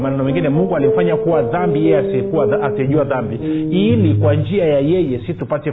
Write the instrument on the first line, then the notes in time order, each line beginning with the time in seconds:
tuba
0.00 C#4
0.29 C4
0.53 A#3
0.78 A3
1.30 A#3
1.57 G#3
1.82 G3
2.33 G#3
2.87 C#3
3.39 D#3
3.88 G#2